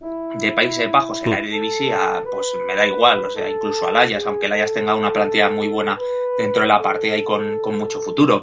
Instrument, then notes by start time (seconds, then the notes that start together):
horn
0.01 E4
1.50 A4
2.25 B4
3.35 A4
4.12 G#4
4.51 A4
5.97 B4
6.77 A4